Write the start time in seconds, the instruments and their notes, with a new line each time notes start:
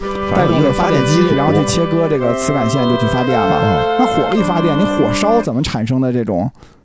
0.00 bassoon G3, clarinet G4, oboe B4, flute D5
2.19 bassoon C4, oboe C5, flute E5
2.73 bassoon B3
3.25 bassoon A3, clarinet A4, flute F5
4.35 bassoon G3, clarinet D4, flute D5